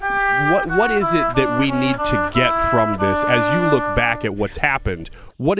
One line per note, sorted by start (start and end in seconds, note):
0.00 0.66 G4
0.68 1.00 F#4
1.00 1.33 E4
1.33 1.66 D4
1.68 1.97 C#4
1.97 2.30 D4
2.33 2.97 E4
2.97 4.29 D4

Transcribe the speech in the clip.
What what is it that we need to get from this as you look back at what's happened? What